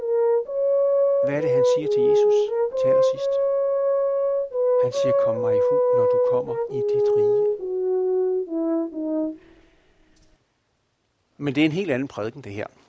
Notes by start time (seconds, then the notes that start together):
0.00 A#4
0.45 C#5
1.37 B4
1.81 G#4
2.47 A#4
2.71 C5
3.15 C#5
4.51 B4
4.91 C#5
5.34 B4
6.46 A#4
6.69 G#4
7.59 F#4
8.47 E4
8.92 D#4